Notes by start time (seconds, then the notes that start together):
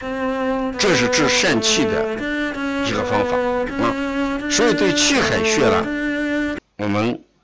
0.01 C4
0.73 B3
1.45 A3
2.18 D4
2.54 C#4
2.93 B3
3.69 C#4
4.40 D4
5.14 A3
5.83 D4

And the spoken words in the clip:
这是治疝气的一个方法啊。所以对气海穴呢，我们